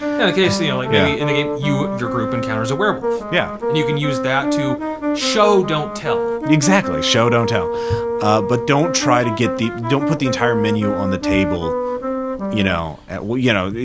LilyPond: \new Staff \with { instrumentName = "bassoon" } { \time 4/4 \tempo 4 = 150 d'4 g4 a4 d4 | g4 c'2~ c'8 ais8 | gis4 ais4 c'4 d'4 | dis'8 d'8 c'8 ais8 gis4 ais4 |
dis'8 d'8 c'4 ais2~ | ais2 c'8 d'8 e'8 c'8 | f'8 e'8 d'8 c'8 ais4 c'4 | d'4 b4 c'4 g4 | }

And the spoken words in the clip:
Yeah, in the case you know like maybe Yeah. in the game you your group encounters a werewolf. Yeah. and you can use that to show don't tell. Exactly. Show don't tell. Uh, but don't try to get the don't put the entire menu on the table. You know, you know,